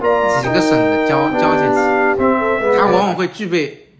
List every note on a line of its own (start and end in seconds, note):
0.00 0.43 A#3
0.00 0.43 F4
0.00 0.44 D5
0.00 0.42 A#5
0.42 1.32 D#4
0.42 1.31 D#4
0.42 1.30 A#4
0.42 1.72 G5
1.31 2.17 B3
1.31 2.17 D4
1.31 2.37 G4
1.75 2.18 F5
2.17 2.60 C4
2.17 2.83 E5
2.37 2.59 A4
2.59 3.02 G#3
2.59 3.02 B3
2.59 3.02 B4
2.84 3.02 D5